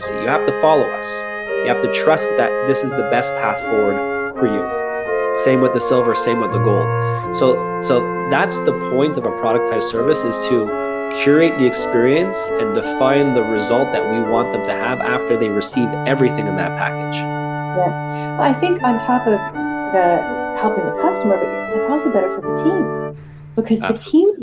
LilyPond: <<
  \new Staff \with { instrumentName = "trumpet" } { \time 4/4 \tempo 4 = 83 dis''1 | f''2 dis''2 | cis''8 c''8 cis''4 c''2~ | c''8. cis''4 dis''4 e''4~ e''16~ |
e''4.~ e''16 fis''2 e''16~ | e''4.~ e''16 fis''2~ fis''16~ | fis''2 a''4 fis''4~ | fis''4 e''2 d''4 | }
  \new Staff \with { instrumentName = "horn" } { \time 4/4 c''2 cis''4 c''4 | cis''4 gis'4 a'8 ais'8 c''4 | ais'8 a'8 ais'4 a'2~ | a'8. f'4 gis'2 a'16~ |
a'2~ a'8. b'4~ b'16~ | b'8. a'2.~ a'16~ | a'1 | b'2 a'8 g'8 fis'4 | }
  \new Staff \with { instrumentName = "trombone" } { \time 4/4 gis'2 ais'4 gis'4~ | gis'4 cis'4 fis'4 f'4~ | f'2.~ f'8. c'16~ | c'8. ais4 c'4 cis'4~ cis'16~ |
cis'16 d'8 e'8 cis'8 d'2~ d'16~ | d'8. cis'4 d'2~ d'16~ | d'2 e'4 d'4~ | d'2 cis'4 a4 | }
  \new Staff \with { instrumentName = "tuba" } { \time 4/4 gis2 g4 gis4 | cis4 cis'4 c'8 ais8 a4 | ais4 ais,4 f2~ | f8. ais4 gis4 cis'4 a16~ |
a16 b8 cis'8 a8 d'8 cis'8 b8 a8 g16~ | g8. a4 d2~ d16~ | d2 cis'4 d'8 cis'8 | b8 a8 g4 a4 d4 | }
>>